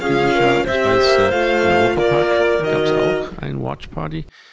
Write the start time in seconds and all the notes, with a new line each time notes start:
0.00 C#4 F4 G#4 F5
0.34 A#4
0.63 C4 C5 E5
0.69 G4
1.01 A#3
1.30 A3 F4 F5
1.96 A#3 A#4 D5
2.58 D#3 F#4 D#5